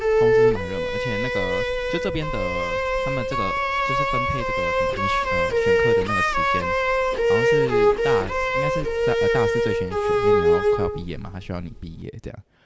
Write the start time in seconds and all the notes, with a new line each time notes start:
0.00 A4
0.55 B4
2.21 C5
3.31 C#5
4.39 C5
4.96 C#5
5.24 C5
5.51 A#4
6.07 D#5
6.33 C#5
6.61 C5
7.17 A#4
7.68 G#4
7.97 A#4
8.28 C5
8.84 A#4
9.90 G#4